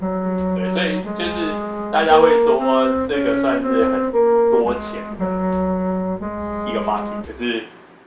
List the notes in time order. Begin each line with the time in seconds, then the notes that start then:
0.00 F#3
1.03 G#3
2.07 A#3
2.57 C4
3.10 C#4
3.62 C4
4.12 A#3
4.64 G#3
5.19 F#3
6.19 G#3